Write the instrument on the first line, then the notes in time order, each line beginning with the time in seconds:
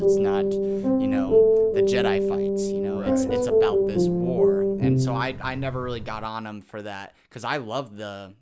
tuba
0.00 G3
0.83 C4
1.29 A3
1.72 G3
3.05 C4
3.28 B3
3.49 A3
3.70 G3
3.94 F3
4.36 G3
4.81 C3